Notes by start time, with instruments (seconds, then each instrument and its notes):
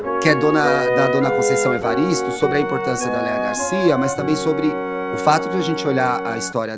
0.00 tuba A#3, trombone C#4, horn F#4, trumpet C#5
0.62 trombone B3, tuba B3, trumpet D#5
1.21 tuba G#3, horn G#4, trumpet F5
1.79 tuba A#3, trombone C#4, horn F#4, trumpet F#5
2.40 tuba F#3, trombone F#4, horn A#4
2.97 tuba B3, horn D#5, trumpet G#5
3.56 tuba C#4, trombone F4, horn C#5
3.89 trumpet F#5
4.16 tuba F#3, trombone C#4, horn A#4